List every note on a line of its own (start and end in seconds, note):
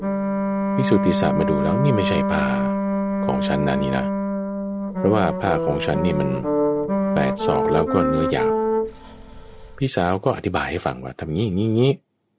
0.00 4.92 G3
4.94 5.41 F#3
5.41 5.91 E3
5.91 6.40 F#3
6.41 6.86 D3
6.86 7.35 G3
7.37 7.84 A3
7.84 8.33 C4
8.34 8.83 A3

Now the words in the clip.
ภิกษุติสามาดูแล้วนี่ไม่ใช่ผ้าของฉันนะนี่นะเพราะว่าผ้าของฉันนี่มันแปดศอกแล้วก็เนื้อหยาบพี่สาวก็อธิบายให้ฟังว่าทำงี้งี้งี้